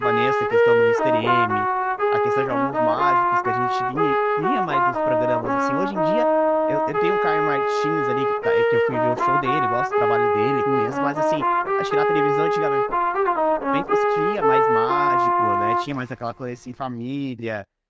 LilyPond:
\new Staff \with { instrumentName = "trombone" } { \time 4/4 \tempo 4 = 121 gis'4 ais'4 dis'8 f'8 fis'4 | gis'4 cis'8 dis'8 f'4 fis'4 | gis'4 fis'8 f'8 dis'4 cis'4 | dis'2 gis'2~ |
gis'4 ais'4 dis'8 f'8 fis'4 | gis'2 cis'8 dis'8 f'8 g'8 | gis'2 f'8 g'16 f'16 dis'8 cis'8 | gis'4 a'4 f'2 | }